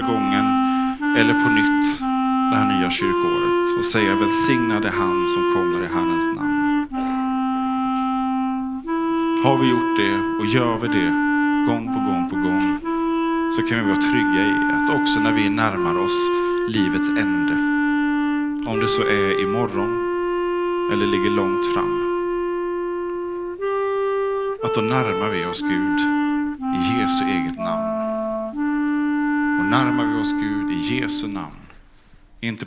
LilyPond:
\new Staff \with { instrumentName = "clarinet" } { \time 4/4 \tempo 4 = 61 c'4 d'4 c'4 f'4 | e'4 f'4 e'8 d'8 c'4~ | c'4 e'2 d'4 | c'8 d'8 e'4 d'2 |
f'4 d'2 g'4 | f'1 | g'4 a'4 d'4 c'4 | a4 d'2. | }